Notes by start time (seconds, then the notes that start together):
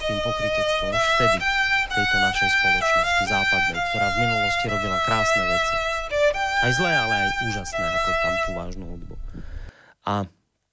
0.00 D#5
0.92 E5
1.39 G5
1.90 F#5
2.34 G5
2.81 E5
3.04 F5
3.26 G5
3.74 F5
4.68 E5
6.10 D5
6.33 G5
7.72 E5